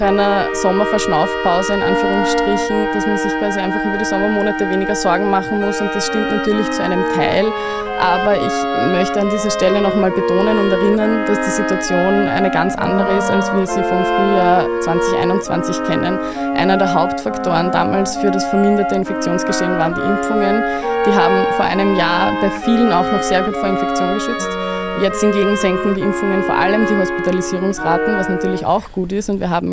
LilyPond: <<
  \new Staff \with { instrumentName = "flute" } { \time 4/4 \tempo 4 = 67 dis''2 f''4 g''4~ | g''2.~ g''16 gis''8.~ | gis''8. fis''8 f''4 dis''4 cis''8.~ | cis''16 dis''4 f''4 dis''8 cis''8 f''8.~ |
f''16 cis''4 dis''4 f''4 fis''8.~ | fis''16 f''4 dis''4 f''4 g''8.~ | g''16 gis''4 fis''4 f''8. dis''4~ | dis''4 cis''2 ais'4 | }
  \new Staff \with { instrumentName = "oboe" } { \time 4/4 ais'1~ | ais'2~ ais'16 dis''4.~ dis''16~ | dis''16 cis''8 c''8 cis''4 c''4 ais'8.~ | ais'16 gis'2 ais'4 c''8.~ |
c''16 ais'4 gis'2~ gis'8.~ | gis'4.~ gis'16 fis'8 f'8 gis'8 cis''8.~ | cis''16 c''4 dis''4 cis''4.~ cis''16 | c''4 gis'2 fis'4 | }
  \new Staff \with { instrumentName = "clarinet" } { \time 4/4 g'2 d'4 dis'4~ | dis'2~ dis'16 ais'4 dis'8.~ | dis'16 gis'2~ gis'8 fis'8 f'8.~ | f'16 dis'4 cis'8 c'8 ais4 f'8.~ |
f'4~ f'16 dis'4 cis'4 gis8.~ | gis16 cis'4 dis'4 gis'4 ais'8.~ | ais'16 dis'4 gis'2 ais'8. | gis'8 fis'8 f'2 dis'4 | }
  \new Staff \with { instrumentName = "bassoon" } { \time 4/4 dis'2 ais4 dis4~ | dis2~ dis16 dis'8 cis'8 c'8 ais16~ | ais16 gis4 cis'4 gis4 ais8.~ | ais16 c'4 cis'4 g4 a8.~ |
a16 ais4 c'4 cis'4 c'8.~ | c'16 cis'4 c'4 cis'4 ais8.~ | ais16 gis4 c'4 cis'4 fis8. | gis4 cis2 dis4 | }
>>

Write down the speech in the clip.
einer Sommerverschnaufpause in Anführungsstrichen, dass man sich quasi einfach über die Sommermonate weniger Sorgen machen muss und das stimmt natürlich zu einem Teil. Aber ich möchte an dieser Stelle nochmal betonen und erinnern, dass die Situation eine ganz andere ist, als wir sie vom Frühjahr 2021 kennen. Einer der Hauptfaktoren damals für das verminderte Infektionsgeschehen waren die Impfungen. Die haben vor einem Jahr bei vielen auch noch sehr gut vor Infektion geschützt. Jetzt hingegen senken die Impfungen vor allem die Hospitalisierungsraten, was was natürlich auch gut ist. Und wir haben